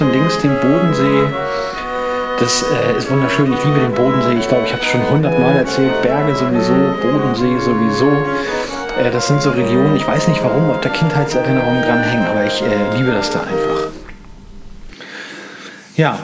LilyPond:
<<
  \new Staff \with { instrumentName = "oboe" } { \time 4/4 \tempo 4 = 138 dis''4 e''2. | dis''2. cis''4 | dis''4 e''4 fis''2 | gis''4 fis''4 e''4 dis''4~ |
dis''4 cis''2. | fis''4 f''4 dis''2 | f''2 g''2~ | g''4 f''2 dis''4 | }
  \new Staff \with { instrumentName = "horn" } { \time 4/4 c''4 cis''4 b'4 cis''4 | b'2. gis'8 ais'8 | b'2 cis''4 b'8 a'8 | gis'4 c''4 cis''2 |
c''4 gis'2. | ais'8 c''8 cis''2 c''4~ | c''4 ais'2. | c''2 ais'8 gis'8 g'4 | }
  \new Staff \with { instrumentName = "trombone" } { \time 4/4 gis'2. fis'4~ | fis'2. e'4 | fis'4 e'2 dis'4 | b4 cis'8 dis'8 e'4 a'4 |
gis'8 fis'8 f'2~ f'8 dis'8 | cis'8 dis'8 f'4 ais4 dis'4~ | dis'4 d'4 dis'2~ | dis'2 d'4 ais4 | }
  \new Staff \with { instrumentName = "cello" } { \time 4/4 gis4 cis'4 gis4 ais4 | b2. cis'4 | b8 a8 gis4 a4 b4 | e4 a4. gis8 fis4 |
gis4 cis2 cis'8 b8 | ais4. gis8 g4 gis4~ | gis4 ais4 dis4 dis'8 d'8 | c'8 ais8 gis4 ais4 dis4 | }
>>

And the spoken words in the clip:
und links den Bodensee. Das äh, ist wunderschön. Ich liebe den Bodensee. Ich glaube, ich habe es schon hundertmal erzählt. Berge sowieso, Bodensee sowieso. Äh, das sind so Regionen, ich weiß nicht warum, ob da Kindheitserinnerungen dran hängen, aber ich äh, liebe das da einfach. Ja,